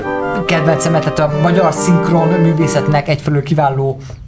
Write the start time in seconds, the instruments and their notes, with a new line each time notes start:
0.00 bassoon B3, saxophone D4, viola G4, clarinet G5
0.20 clarinet F5
0.43 bassoon C4, saxophone C4, clarinet D#5
1.29 bassoon F#3, saxophone A3, viola A4, clarinet D5
1.51 clarinet C5
1.71 bassoon G3, saxophone D4, viola G4, clarinet A#4
2.13 bassoon F#3, viola A4, clarinet C5
2.56 bassoon G3, viola G4, clarinet A#4